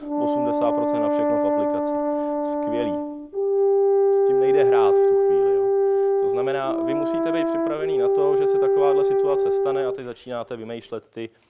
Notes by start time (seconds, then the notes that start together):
0.00 D4
3.33 G4
6.63 E4
7.78 G4